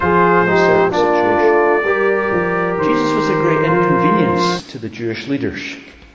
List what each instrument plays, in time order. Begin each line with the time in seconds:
0.00 tuba F3, trombone F4, horn G#4, trumpet C5
0.47 trombone D#4, horn G4
0.89 tuba A#3, trombone D4, horn F4, trumpet D5
1.38 tuba A3
1.83 tuba G3, trombone G4, horn A#4
2.31 tuba F3
2.77 tuba D#3, trumpet C5
3.65 tuba F3, trombone F4